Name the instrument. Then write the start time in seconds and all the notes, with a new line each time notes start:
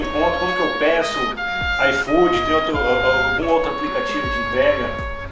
oboe
0.01 C#5
1.00 D#5
1.36 F5
2.06 D#5
2.73 F5
3.41 C#5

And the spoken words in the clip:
encontro, como que eu peço iFood, tem outro, algum outro aplicativo de entrega,